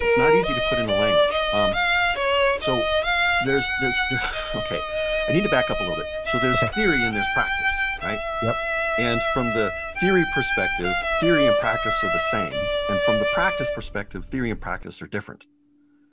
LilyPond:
\new Staff \with { instrumentName = "violin" } { \time 4/4 \tempo 4 = 139 ais'4 dis''4 d''4 dis''4 | f''4 cis''4 dis''4 f''4 | fis''2 dis''2~ | dis''2~ dis''8 e''4 fis''8~ |
fis''8 g''2 e''4.~ | e''2. g''4~ | g''4 f''8 e''8 d''4 e''4~ | e''4 d''2. | }